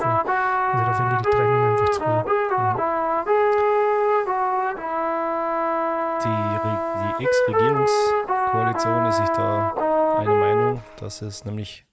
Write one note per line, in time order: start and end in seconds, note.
0.00 0.25 E4
0.27 1.23 F#4
1.23 1.98 G#4
1.99 2.24 D#4
2.27 2.50 G#4
2.50 2.75 F#4
2.77 3.26 E4
3.26 4.26 G#4
4.26 4.76 F#4
4.76 7.23 E4
7.23 7.48 B4
7.52 7.74 A4
7.74 8.24 G#4
8.27 8.74 F#4
8.74 9.74 E4
9.79 10.25 D#4
10.25 10.75 G#4